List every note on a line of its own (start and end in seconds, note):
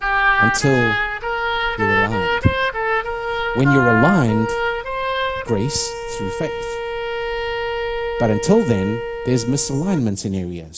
0.00 0.60 G4
0.60 1.20 G#4
1.21 1.78 A#4
1.78 2.08 A4
2.10 2.41 A#4
2.42 2.72 C5
2.73 3.03 A4
3.03 3.63 A#4
3.63 4.24 F4
4.27 4.84 A#4
4.84 5.44 C5
5.46 10.01 A#4